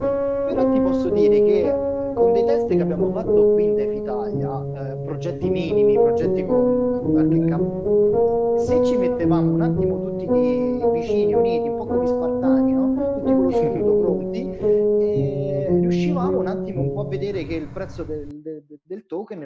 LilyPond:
\new Staff \with { instrumentName = "tuba" } { \time 4/4 \tempo 4 = 111 cis'4 c'4 gis4 cis'4 | ais4 f8 fis8 gis2 | cis2 fis8 gis8 ais8 fis8 | b4 dis8 e8 fis8 gis8 ais4 |
b4 e4 fis4 b4 | ais8 gis8 ais4 b4 c'4 | cis'8 c'8 ais8 gis8 fis4 gis4 | cis4 f4 fis4 cis4 | }